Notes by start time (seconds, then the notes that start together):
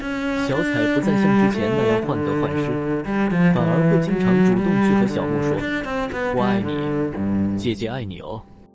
0.00 C#4
0.52 D4
1.02 G3
1.53 A3
2.02 D3
3.05 G3
3.31 F3
3.56 E3
4.10 F#3
4.57 G3
5.08 D3
5.60 D4
5.84 C4
6.12 B3
6.38 G3
6.61 D3
7.15 G2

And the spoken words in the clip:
小彩不再像之前那样患得患失，反而会经常主动去和小木说：“我爱你，姐姐爱你哦。”